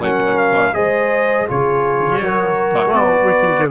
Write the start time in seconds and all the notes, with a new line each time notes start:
0.00 F#3 C#4 A#4 F#5
0.37 F5
0.73 G#3 G#4 C5 D#5
1.47 C#3 F4 G#4 C#5
2.21 F#3 F#4 A#4
2.93 B3 B4 D5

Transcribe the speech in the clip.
like a clone. Yeah. But- well, we can get